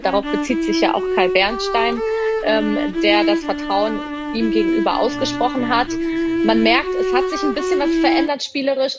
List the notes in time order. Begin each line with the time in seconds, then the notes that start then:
0.02 C#4
0.23 D4
0.49 E4
0.95 F#4
1.48 G4
1.96 A4
2.44 D4
2.93 E4
3.42 D4
4.39 E4
4.90 D4
5.86 E4
6.82 F#4
7.31 G4
7.57 F#4
7.80 E4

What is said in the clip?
Darauf bezieht sich ja auch Kai Bernstein, ähm, der das Vertrauen ihm gegenüber ausgesprochen hat. Man merkt, es hat sich ein bisschen was verändert spielerisch.